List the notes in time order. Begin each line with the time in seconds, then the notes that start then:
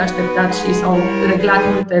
0.00 B3 D#4 F#4 B4
0.45 G#3 G#4
0.91 G3 E4 A#4 C#5
1.37 G#3 D#4 G#4 B4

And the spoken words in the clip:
așteptat și s-au reglat multe